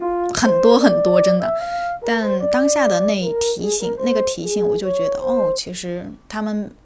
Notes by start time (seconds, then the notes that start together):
0.00 F4
0.43 C5
0.80 D5
1.40 E5
1.60 F5
2.02 A#4
2.21 C5
2.39 D5
3.21 A#4
3.59 G#4
3.79 A#4
3.97 C5
4.41 G#4
4.82 C#5
5.19 C5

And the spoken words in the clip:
很多很多，真的。但当下的那提醒，那个提醒，我就觉得，哦，其实他们。